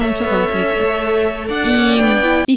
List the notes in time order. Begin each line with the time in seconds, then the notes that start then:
0.00 A3 A4 C#5 E5
0.24 B3
0.51 C#4
0.74 A3
1.48 D4 D5 F#5
1.76 C#4
1.96 B3 D4 G5
2.23 E4